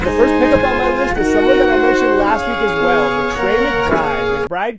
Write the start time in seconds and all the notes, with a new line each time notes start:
0.00 G#3 D#4 C5 G#5
0.60 F4
1.14 D#4 F#4 A#4 F#5
1.70 C5
2.24 C#4 G#4 C#5 F5
2.79 B3
3.34 A#3 A#4 F#5
3.90 G#4 F5